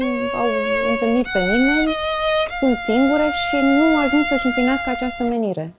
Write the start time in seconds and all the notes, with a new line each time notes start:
0.00 C#5
1.24 F#5
1.86 D#5
2.49 F5